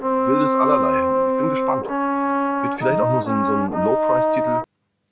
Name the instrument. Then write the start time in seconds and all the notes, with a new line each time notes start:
trombone
0.00 C4
1.88 C#4
2.79 D#4
3.24 C#4
3.72 D#4